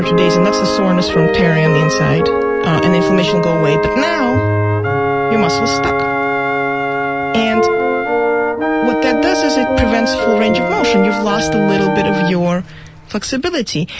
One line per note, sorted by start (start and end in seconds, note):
0.00 1.10 G#3
0.00 1.07 C4
0.00 1.35 D#4
0.00 1.08 G#4
1.08 1.63 G3
1.08 1.63 A#3
1.08 2.15 D#5
1.35 1.89 A#4
1.63 2.16 G#3
1.63 2.16 C4
1.91 2.70 G#4
2.16 2.71 A#3
2.16 2.69 C#4
2.16 3.23 C#5
2.70 3.20 D#3
2.70 4.83 D#4
2.70 3.24 G4
3.20 4.28 G#3
3.27 7.53 G#4
3.27 4.83 C5
4.33 4.86 G#2
4.83 7.53 C#3
4.83 7.50 C#4
4.83 8.58 F5
7.51 8.06 A3
7.51 7.77 F4
7.51 8.06 F4
7.77 8.04 C4
8.04 8.57 A#3
8.04 8.57 D4
8.04 9.67 A#4
8.57 9.10 D#4
8.57 10.74 D#4
8.57 10.17 G5
9.10 9.64 D4
9.67 10.19 C4
9.67 10.74 C5
10.17 10.46 G#3
10.17 11.25 F5
10.48 10.75 F3
10.74 11.30 A#3
10.74 11.28 D4
10.74 12.38 A#4
11.27 12.37 D#3
11.27 11.81 D#4
11.27 12.34 G5
11.81 12.34 D4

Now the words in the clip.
or two days, and that's the soreness from tearing on the inside, uh, and the inflammation will go away. But now, your muscle is stuck. And what that does is it prevents full range of motion. You've lost a little bit of your flexibility.